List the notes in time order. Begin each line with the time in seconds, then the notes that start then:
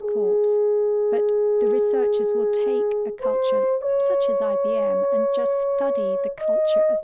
0.00 G#4
3.19 C5
3.81 C#5
6.38 D#5